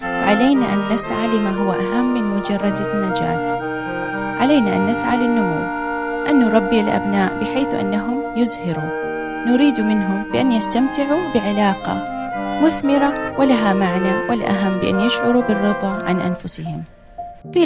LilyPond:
<<
  \new Staff \with { instrumentName = "flute" } { \time 4/4 \tempo 4 = 117 f''4 dis''2 d''4~ | d''4 dis''4 f''4 g''4~ | g''4 f''2.~ | f''1~ |
f''4 g''2. | ais''4 gis''4. g''8 f''4~ | f''4 dis''4 d''4 c''4 | d''2 c''2 | }
  \new Staff \with { instrumentName = "oboe" } { \time 4/4 a'4 ais'4 c''4 ais'4~ | ais'1~ | ais'1~ | ais'1~ |
ais'1~ | ais'4 c''2. | b'4 ais'8 a'8 ais'4 a'4 | ais'4 f'4 g'4 f'4 | }
  \new Staff \with { instrumentName = "clarinet" } { \time 4/4 c'4 g'4 f'2~ | f'4 dis'4. d'8 dis'4~ | dis'4 d'2.~ | d'1~ |
d'4 dis'2.~ | dis'2. d'8 c'8 | d'4 dis'4 f'2~ | f'4 ais2 a4 | }
  \new Staff \with { instrumentName = "bassoon" } { \time 4/4 f4 g4 a4 ais4 | gis4 g8 dis8 ais4 dis8 f8 | g8 dis8 ais2.~ | ais1~ |
ais4 dis2 dis'4 | g4 gis2. | g4 c'4 d8 dis8 f4 | ais,4 ais4 e4 f4 | }
>>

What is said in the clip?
فعلينا أن نسعى لما هو أهم من مجرد النجاة. علينا أن نسعى للنمو. أن نربي الأبناء بحيث أنهم يزهروا. نريد منهم بأن يستمتعوا بعلاقة مثمرة ولها معنى والأهم بأن يشعروا بالرضا عن أنفسهم. في